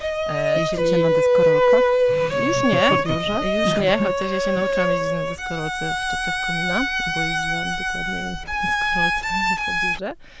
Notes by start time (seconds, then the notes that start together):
0.00 D#5
0.77 B4
2.29 C#5
3.05 D#5
3.86 C#5
5.37 F#5
8.47 G#5
9.22 A5
9.57 G#5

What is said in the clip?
E, Jeździcie czyli... na deskorolkach? Już nie. Po biurze? Już nie, chociaż ja się nauczyłam jeździć na deskorolce w czasach komina, bo jeździłam dokładnie na deskorolce po biurze,